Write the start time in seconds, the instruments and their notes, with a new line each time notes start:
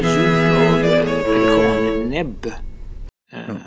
0.00 cello E3, viola B3, violin G#4 E5
0.82 violin D5
1.06 violin C#5
1.23 cello A2, viola A3, violin E4